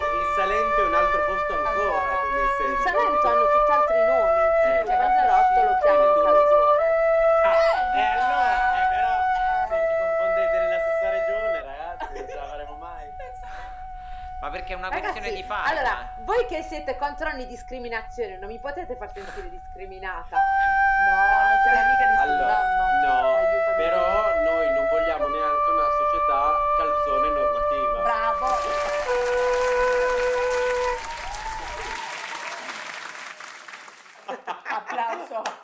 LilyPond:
\new Staff \with { instrumentName = "flute" } { \time 4/4 \tempo 4 = 62 d''2 cis''4 d''4 | e''4 fis''4 d''4 e''4 | fis''2 e''2 | fis''1~ |
fis''1~ | fis''4 g''2 fis''4 | e''2 d''2~ | d''2 b'2 | }